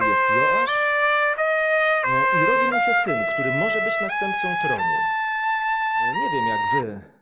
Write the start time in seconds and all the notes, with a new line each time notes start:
0.00 C5
0.66 D5
1.37 D#5
2.03 C5
2.71 F5
3.07 E5
4.09 G#5
4.78 A5
6.13 A#5